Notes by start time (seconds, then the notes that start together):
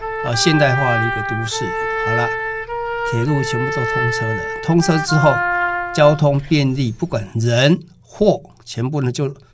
0.00 A4
0.31 G4
1.51 A4
2.67 A#4
3.26 A4
4.78 G4
5.07 F4